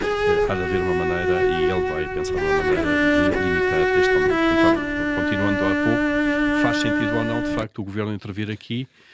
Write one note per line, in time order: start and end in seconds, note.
0.02 0.48 G#4
0.48 2.37 F#4
2.37 2.60 G4
2.60 2.72 F#4
2.75 2.83 E4
2.83 3.31 D4
3.35 4.29 F#4
4.29 4.75 E4
4.75 7.61 D4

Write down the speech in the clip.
uh, há de haver uma maneira, e ele vai pensar uma maneira de limitar este aumento. António, continuando há pouco, faz sentido ou não, de facto, o Governo intervir aqui